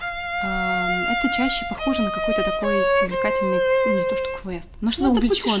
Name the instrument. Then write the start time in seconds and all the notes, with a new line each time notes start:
violin
0.00 F5
1.78 D#5
2.64 C#5
3.10 C5